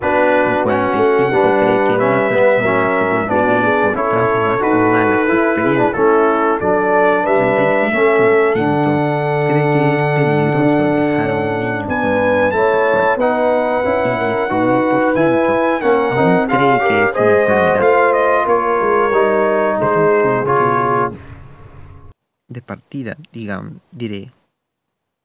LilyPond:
<<
  \new Staff \with { instrumentName = "trumpet" } { \time 4/4 \tempo 4 = 91 b'4 fis''2 e''4~ | e''4 d''4 cis''4 b'4~ | b'4 a'4 d''4 e''4~ | e''4 fis''2.~ |
fis''2 gis''4 a''4 | fis''2. gis''4 | fis''4 f''4 dis''4 f''8 dis''8 | cis''2 c''4 cis''4 | }
  \new Staff \with { instrumentName = "horn" } { \time 4/4 fis'2 b'2 | ais'4 fis'8 gis'8 a'2~ | a'8 gis'8 e'4 a'4 b'4 | a'1~ |
a'2 b'4 cis''4 | b'4. ais'8 b'2 | ais'4 gis'8 ais'8 c''2 | ais'2 gis'2 | }
  \new Staff \with { instrumentName = "trombone" } { \time 4/4 d'4 cis'4 d'4 cis'8 b8 | cis'4 d'4 e'4 fis'4 | e'8. d'16 cis'4 d'2 | cis'4 d'2.~ |
d'2. e'4 | dis'4 e'4 fis'4 e'4 | cis'8 dis'8 f'8 g'8 gis'8 fis'8 f'4~ | f'4 dis'2 f'4 | }
  \new Staff \with { instrumentName = "tuba" } { \time 4/4 b4. a8 g2 | fis4 b4 cis'4 dis'4 | e'4 a4 fis4 g4 | a4 d2. |
d'4 cis'4 b4 a4 | b4 cis'4 dis'4 e'4 | ais8 c'8 cis'4 gis4 a4 | ais8 gis8 g4 gis4 cis4 | }
>>